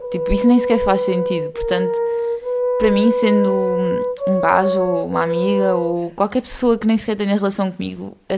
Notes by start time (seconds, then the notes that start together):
0.00 B4
1.54 A#4
2.41 B4
4.18 C#5
5.09 B4